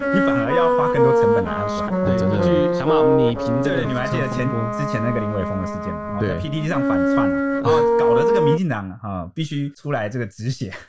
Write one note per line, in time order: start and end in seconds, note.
0.00 0.47 C#4
0.47 0.95 B3
0.95 1.42 A#3
1.44 1.89 G#3
1.89 2.36 F#3
2.36 2.84 F3
2.84 3.31 D#3
3.34 3.81 C#3
3.82 6.68 G#3
6.68 7.63 C#4
7.64 8.58 A#3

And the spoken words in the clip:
你反而要花更多成本来安抚，对，就去想办法弭平这个。对，你们还记得前之前那个林伟峰的事件吗？在 PTT 上反串啊， 然后搞得这个民进党啊必须出来这个止血，